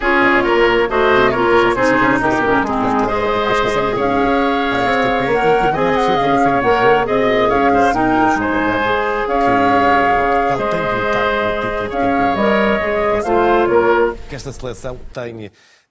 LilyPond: <<
  \new Staff \with { instrumentName = "flute" } { \time 4/4 \tempo 4 = 136 cis''2 dis''4 cis''4 | c''4 ais'4 gis'4 dis''4~ | dis''4 f''2. | fis''4 gis''8 fis''8 f''4 fis''4 |
dis''4 f''4 g''4 gis''4~ | gis''4 f''2. | dis''2. f''4 | dis''2 f''4 cis''4 | }
  \new Staff \with { instrumentName = "oboe" } { \time 4/4 gis'4 ais'4 c''4 ais'4 | gis'4 g'4 dis'4 c''4~ | c''4 cis''2.~ | cis''4 dis''4. cis''4. |
dis''4 cis''8 c''8 ais'4 c''4~ | c''4 cis''2. | c''2. cis''4~ | cis''2 c''4 ais'4 | }
  \new Staff \with { instrumentName = "clarinet" } { \time 4/4 f'2 fis'4 f'4 | dis'4. cis'8 c'4 gis'4~ | gis'1 | ais'4 gis'2 ais'4 |
gis'2 dis'2 | gis'1~ | gis'1 | ais'4 gis'4 f'2 | }
  \new Staff \with { instrumentName = "bassoon" } { \time 4/4 cis'4 ais4 a4 ais4 | c'8 cis'8 dis'8 dis8 gis2~ | gis4 cis'2 c'4 | ais4 c'4 cis'4 ais4 |
c'4 cis'4 dis'4 gis4~ | gis4 cis'2 cis4 | gis2. cis'4 | g4 gis4 a4 ais4 | }
>>